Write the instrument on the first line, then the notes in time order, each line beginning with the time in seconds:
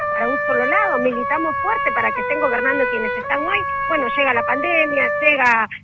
trumpet
0.00 D5
1.11 C#5
2.15 B4
3.22 C#5
4.33 D5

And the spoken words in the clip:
para un solo lado, militamos fuerte para que estén gobernando quienes están hoy, bueno, llega la pandemia, llega,